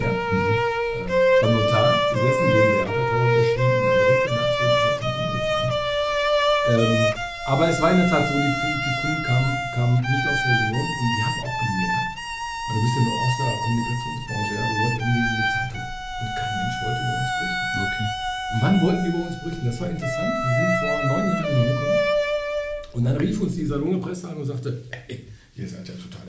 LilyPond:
\new Staff \with { instrumentName = "violin" } { \time 4/4 \tempo 4 = 84 ais'4. c''8 d''4 c''4 | ais'4 c''4 d''4 dis''4 | d''4. dis''8 f''2~ | f''2 g''4 ais''4 |
a''4 ais''2. | a''4 g''4 fis''2~ | fis''1 | e''2 d''2 | }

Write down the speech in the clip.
Ja. Mhm. Äh, beim Notar gesessen, GmbH-Vertrag unterschrieben und dann direkt danach sind wir schon zum Kunden gefahren. Ähm, aber es war in der Tat so, die, die Kunden kamen, kamen nicht aus der Region und wir haben auch gemerkt, weil du bist ja nur aus der Kommunikationsbranche, ja, wir wollten unbedingt eine Zeitung und kein Mensch wollte über uns berichten. Okay. Und wann wollten die über uns berichten? Das war interessant. Wir sind vor neun Jahren hier hingekommen und dann rief uns die Salone Presse an und sagte, hey, ihr seid ja total